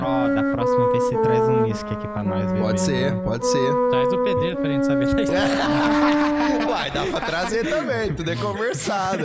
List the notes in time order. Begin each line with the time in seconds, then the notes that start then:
0.00 C#4
0.57 B3
1.12 A3
1.67 G#3
2.23 F#3
3.39 B3
4.51 C#4
5.62 D4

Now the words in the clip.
pro- da próxima vez você traz um uísque aqui pra nós beber. Pode ser, viu? pode ser. Traz o pedreiro pra gente saber da história. Uai, dá pra trazer também, tudo é conversado.